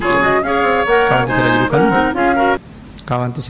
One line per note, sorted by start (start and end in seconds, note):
0.00 0.42 C#3
0.00 0.20 F4
0.00 0.41 G#4
0.00 0.23 C#5
0.20 0.41 F#4
0.20 0.43 D#5
0.42 0.62 C#4
0.42 0.87 G#4
0.42 1.28 C#5
0.42 0.86 F5
0.62 0.83 C4
0.86 1.29 A#3
0.86 1.26 A#4
0.86 1.25 F#5
1.25 1.69 G#3
1.25 1.69 D#4
1.25 1.70 C5
1.25 1.68 G#5
1.69 1.90 A#3
1.69 1.92 C#4
1.69 2.13 A#4
1.69 2.13 F#5
1.90 2.11 C4
1.90 2.13 D#4
2.13 2.56 C#4
2.13 2.35 F4
2.13 2.35 G#4
2.13 2.57 F5
2.35 2.57 F#4
2.35 2.56 A#4